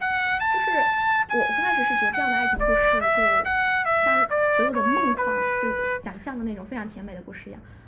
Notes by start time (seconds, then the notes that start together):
0.00 F#5
0.39 A5
1.28 G#5
2.13 F#5
2.59 D5
3.00 E5
3.44 F#5
3.85 E5
4.29 D5
4.73 C#5
5.17 B4